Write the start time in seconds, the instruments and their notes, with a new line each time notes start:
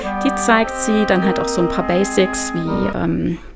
0.00 bassoon G3, clarinet B3, oboe G4, flute D5
0.59 clarinet C4, bassoon C4, flute D#5
1.20 bassoon A#3
1.77 bassoon G#3, oboe G#4
2.65 bassoon G3, oboe A#4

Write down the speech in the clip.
Die zeigt sie dann halt auch so ein paar Basics wie ähm,